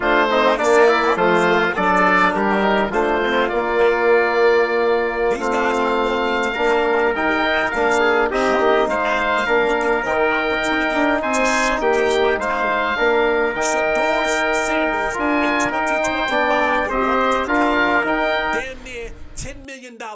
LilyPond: <<
  \new Staff \with { instrumentName = "oboe" } { \time 4/4 \tempo 4 = 103 c''4 d''4 c''4 d''4 | ais'4 c''4 d''2~ | d''4~ d''16 f''2~ f''8.~ | f''16 g''4 f''4 dis''4 f''8.~ |
f''4~ f''16 g''2 gis''8.~ | gis''16 g''4 f''2 g''8.~ | g''2 gis''4 g''4~ | g''4 dis''4 f''4 g''4 | }
  \new Staff \with { instrumentName = "trumpet" } { \time 4/4 f'8 dis'8 d'8 e'8 f'4 a'4 | g'4 f'2.~ | f'2.~ f'16 ais'8.~ | ais'4.~ ais'16 gis'8 g'4 c''8.~ |
c''16 ais'2. c''8.~ | c''16 g'4 c''4 ais'4.~ ais'16~ | ais'2.~ ais'8 c''8 | d''4 c''4 ais'2 | }
  \new Staff \with { instrumentName = "trombone" } { \time 4/4 d'8 c'8 ais4 a4 d'4~ | d'8 dis'8 d'8 c'8 ais2~ | ais4~ ais16 c'2 d'8.~ | d'16 dis'4 d'4 dis'4.~ dis'16~ |
dis'16 d'4 dis'2~ dis'8.~ | dis'2~ dis'16 d'4 dis'8.~ | dis'2 f'4 dis'4 | d'4 g'4 f'4 dis'4 | }
  \new Staff \with { instrumentName = "bassoon" } { \time 4/4 a4 ais4 f4 fis4 | g4 a4 ais2~ | ais4~ ais16 a2 ais8.~ | ais16 dis'4 ais4 c'8 ais8 gis8.~ |
gis16 ais4 dis4 dis'8 d'8 c'8.~ | c'16 ais4 gis4 ais4 dis8.~ | dis4~ dis16 dis'8. d'4 dis'4 | b4 c'4 d'4 dis'4 | }
>>